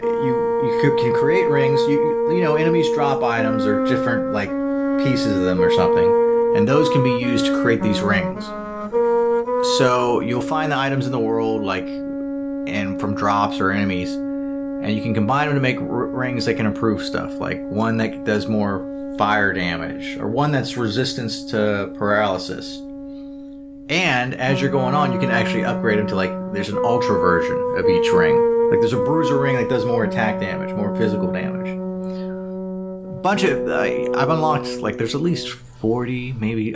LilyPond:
\new Staff \with { instrumentName = "bassoon" } { \time 4/4 \tempo 4 = 54 ais2. c'4 | cis'4 ais4 b8 cis'8 fis8 gis8 | ais8 b8 cis'2.~ | cis'1~ |
cis'1~ | cis'2 fis2 | b4 ais4 b4 fis4~ | fis2 b,2 | }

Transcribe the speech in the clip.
you you can create rings. You you know enemies drop items or different like pieces of them or something, and those can be used to create these rings. So you'll find the items in the world like and from drops or enemies, and you can combine them to make r- rings that can improve stuff, like one that does more fire damage, or one that's resistance to paralysis. And as you're going on, you can actually upgrade them to like there's an ultra version of each ring. Like there's a bruiser ring that does more attack damage, more physical damage. Bunch of I I've unlocked like there's at least forty, maybe